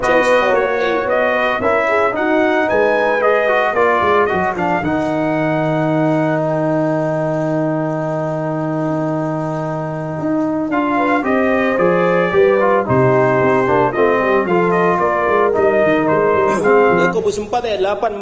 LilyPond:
<<
  \new Staff \with { instrumentName = "trumpet" } { \time 4/4 \tempo 4 = 112 dis''4 cis''4 dis''4 e''4 | fis''4 gis''4 dis''4 d''4 | dis''8 f''8 fis''2. | g''1~ |
g''1 | f''4 dis''4 d''2 | c''2 dis''4 f''8 dis''8 | d''4 dis''4 c''4 f''4 | }
  \new Staff \with { instrumentName = "horn" } { \time 4/4 b'4 cis''4. b'8 ais'8 gis'8 | fis'4 b'2 ais'4~ | ais'1~ | ais'1~ |
ais'1~ | ais'8 b'8 c''2 b'4 | g'2 f'8 g'8 a'4 | ais'2. gis'4 | }
  \new Staff \with { instrumentName = "trombone" } { \time 4/4 fis'2. e'4 | dis'2 gis'8 fis'8 f'4 | fis'8 d'8 dis'2.~ | dis'1~ |
dis'1 | f'4 g'4 gis'4 g'8 f'8 | dis'4. d'8 c'4 f'4~ | f'4 dis'2 c'4 | }
  \new Staff \with { instrumentName = "tuba" } { \time 4/4 b4 ais4 b4 cis'4 | dis'4 gis2 ais8 gis8 | fis8 f8 dis2.~ | dis1~ |
dis2. dis'4 | d'4 c'4 f4 g4 | c4 c'8 ais8 a8 g8 f4 | ais8 gis8 g8 dis8 gis8 g8 gis8 f8 | }
>>